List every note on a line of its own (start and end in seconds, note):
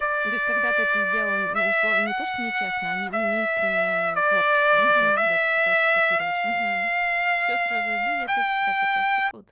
0.00 1.54 D5
1.54 2.06 E5
2.06 3.09 F#5
3.12 4.15 E5
4.15 5.16 D5
5.16 6.19 E5
6.19 8.26 F5
8.28 9.31 G5